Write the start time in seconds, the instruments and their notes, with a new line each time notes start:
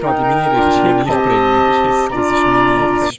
0.00 clarinet D#4, bassoon D#4, oboe A#4, flute G5
0.52 bassoon D4, clarinet F4
1.04 bassoon C4, clarinet G4, oboe D#5, flute A5
2.07 bassoon D4, clarinet F4, oboe D5, flute A#5